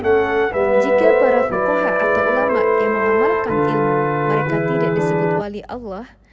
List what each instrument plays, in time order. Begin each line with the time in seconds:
0.00 tuba A3, trombone C#4, horn A4, trumpet F#5
0.51 tuba G3, trombone B3, horn B4, trumpet E5
0.99 tuba A3, horn C5
1.49 tuba F#3, trombone E4, horn B4, trumpet D5
1.99 tuba G#3
2.48 tuba A3, trumpet C5
2.95 horn A4
3.48 tuba D3, trombone F4, trumpet B4
4.45 tuba E3, trombone E4, horn G#4
4.96 trombone D4